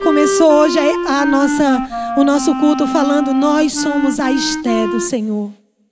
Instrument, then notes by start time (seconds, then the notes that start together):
clarinet
0.00 G4
0.46 F4
1.15 D#4
1.38 D4
1.64 C4
1.89 A#3
2.30 C4
3.72 D4
4.17 D#4
4.63 F4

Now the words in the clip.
começou hoje a nossa, o nosso culto falando: Nós somos a Esté do Senhor.